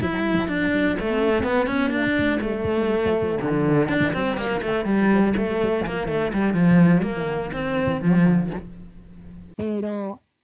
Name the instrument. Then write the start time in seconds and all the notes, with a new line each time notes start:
cello
0.00 E4
0.48 D4
0.99 A3
1.43 B3
1.66 C#4
1.90 D4
2.41 A3
3.41 D3
3.88 D4
4.13 C4
4.36 A#3
4.62 A3
4.85 G3
5.37 A3
5.86 A#3
6.07 A3
6.33 G3
6.53 F3
7.02 A#3
7.52 C4
8.01 F3